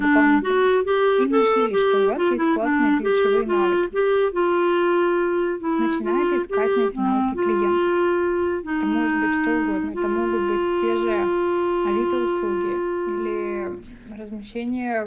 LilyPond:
\new Staff \with { instrumentName = "clarinet" } { \time 4/4 \tempo 4 = 139 d'4 fis'4 g'4 a'4 | g'4 f'8 e'8 d'4 g'4 | f'4 g'4 f'2~ | f'4 e'4 f'4 g'4 |
c'4 f'2. | dis'2. f'4~ | f'1~ | f'1 | }